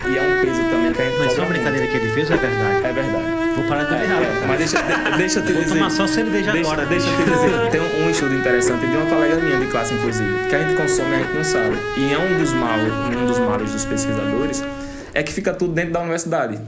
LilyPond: \new Staff \with { instrumentName = "cello" } { \time 4/4 \tempo 4 = 128 fis'4 e'4 b'4 a'4~ | a'4 g'4 e'2 | d'8 fis'8 g'8 fis'16 e'16 dis'2~ | dis'2~ dis'8 cis'4 b8 |
ais8 gis'4 fis'4 e'4. | fis'8 gis'4 fis'2 e'8 | fis'4 gis'4 fis'8 e'8 dis'8 cis'8 | b4 cis'2. | }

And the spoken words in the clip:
e é um peso também que a gente Não, isso é cobra uma brincadeira que ele fez ou é verdade? muito. É verdade. Vou parar de beber É, água, é, cara. mas deixa, de- deixa eu te Vou dizer. tomar só cerveja deixa, agora, Deixa eu bicho. te dizer. Tem um, um estudo interessante de uma colega minha de classe, inclusive, que a gente consome e a gente não sabe. E é um dos, mal, um dos males dos pesquisadores é que fica tudo dentro da universidade.